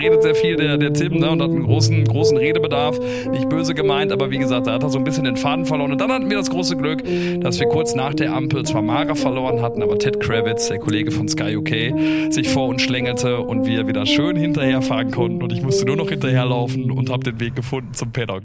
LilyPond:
\new Staff \with { instrumentName = "tuba" } { \time 4/4 \tempo 4 = 111 a4 d4 e4 a,4 | a4 b4 c'4 g4 | c'1~ | c'4 f4 ais4 dis4 |
dis'8 d'8 c'8 ais8 gis4 ais4 | dis2 dis'4 c'4 | b4 c'4 d'4 c'4 | f4 g4 c2 | }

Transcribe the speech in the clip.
redet sehr viel, der, der Tim, ne, und hat einen großen, großen Redebedarf. Nicht böse gemeint, aber wie gesagt, da hat er so ein bisschen den Faden verloren. Und dann hatten wir das große Glück, dass wir kurz nach der Ampel zwar Mara verloren hatten, aber Ted Kravitz, der Kollege von Sky UK, sich vor uns schlängelte und wir wieder schön hinterherfahren konnten und ich musste nur noch hinterherlaufen und habe den Weg gefunden zum Paddock.